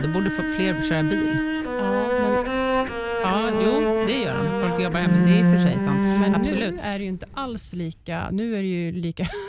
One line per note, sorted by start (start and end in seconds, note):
0.00 1.64 D#4
1.64 2.45 B3
2.45 2.87 C4
2.87 3.28 A#3
3.30 4.09 A3
4.09 4.91 A#3
4.93 5.72 F3
5.72 6.54 G3